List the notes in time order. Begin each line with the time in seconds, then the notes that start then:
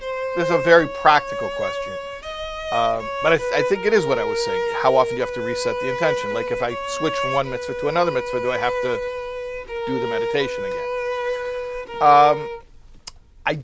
0.00 C5
0.76 C#5
2.22 D#5
3.00 C#5
3.37 B4
3.73 A#4
5.19 B4
6.68 C#5
7.43 B4
9.67 A#4
10.37 B4
11.87 A#4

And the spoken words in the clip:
that's a very practical question. Um, but I, th- I think it is what I was saying. How often do you have to reset the intention? Like if I switch from one mitzvah to another mitzvah, do I have to do the meditation again? Um, I